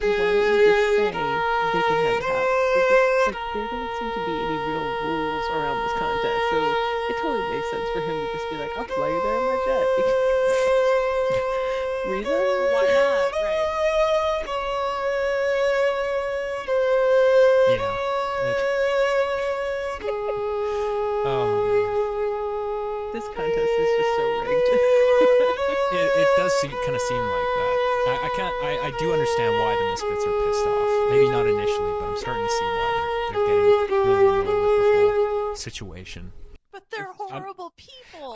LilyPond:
\new Staff \with { instrumentName = "violin" } { \time 4/4 \tempo 4 = 54 gis'4 ais'4 c''4 ais'4~ | ais'1 | c''2. cis''4 | dis''4 cis''2 c''4 |
cis''2 gis'2~ | gis'4 ais'4 b'4 cis''4 | b'2 ais'4 gis'4~ | gis'4 ais'4 gis'8 g'8 gis'4 | }